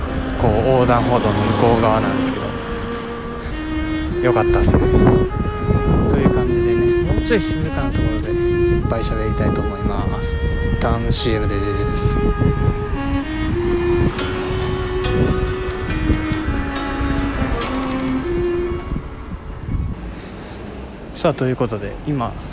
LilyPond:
\new Staff \with { instrumentName = "viola" } { \time 4/4 \tempo 4 = 102 c'2 cis'4 c'4 | ais2 dis'4 f'4 | fis'4 gis'4. fis'8 f'4 | dis'4 cis'8 dis'8 f'4 gis'4~ |
gis'4 ais'2 gis'4~ | gis'2 cis'8 dis'8 f'4 | fis'2. dis'4 | cis'4. c'16 ais16 c'4 f'4 | }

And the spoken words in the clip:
こう横断歩道の向こう側なんですけど。よかったっすね。という感じでねもうちょい静かなところでいっぱい喋りたいと思います。一旦 CM です。さあということで今